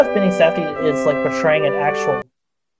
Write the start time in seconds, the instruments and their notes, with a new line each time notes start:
0.00 tuba B3, trombone G4, horn D5, trumpet G5
0.74 tuba C4, horn C5, trumpet E5
1.50 tuba G3, horn B4, trumpet D5
1.85 trombone F#4, horn A4